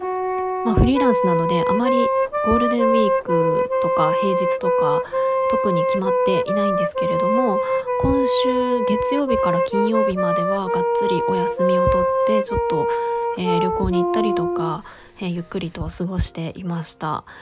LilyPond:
\new Staff \with { instrumentName = "saxophone" } { \time 4/4 \tempo 4 = 130 fis'2 b'2 | c''4 d''4 c''4 b'4 | c''2 b'4 c''4~ | c''4 b'4 d''4 c''4~ |
c''4 b'2. | c''4 ais'8 c''8 d''4 ais'4~ | ais'4 c''2 ais'4~ | ais'4 a'4 f'2 | }